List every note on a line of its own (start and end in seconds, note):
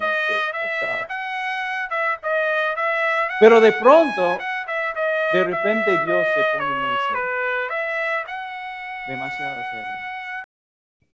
0.00 0.53 D#5
0.53 1.08 E5
1.08 1.89 F#5
1.89 2.17 E5
2.22 2.75 D#5
2.75 3.29 E5
3.29 3.83 F#5
3.83 4.38 G#5
4.39 4.66 F#5
4.67 4.94 E5
4.95 5.50 D#5
5.51 6.06 E5
6.06 6.59 D#5
6.59 7.14 C#5
7.14 7.69 B4
7.69 8.24 E5
8.27 10.44 F#5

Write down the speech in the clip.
me puede tocar. Pero de pronto, de repente Dios se pone muy serio demasiado serio.